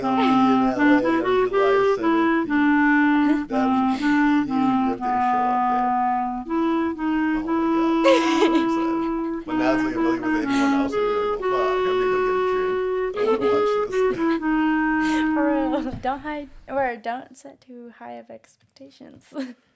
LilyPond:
\new Staff \with { instrumentName = "clarinet" } { \time 4/4 \tempo 4 = 121 c'4. d'8 e'8 fis'8 g'4 | e'4 d'2 c'4 | d'4 c'4 b2~ | b4 e'4 dis'4 e'4~ |
e'2. dis'4 | e'8 dis'8 cis'4 gis'4 fis'4~ | fis'2~ fis'8 gis'16 a'16 gis'4 | fis'8 e'8 dis'2. | }